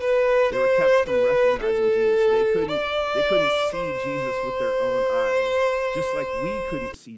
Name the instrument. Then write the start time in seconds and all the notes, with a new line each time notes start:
violin
0.00 B4
0.52 C5
1.06 B4
1.61 A4
2.68 D5
3.72 C5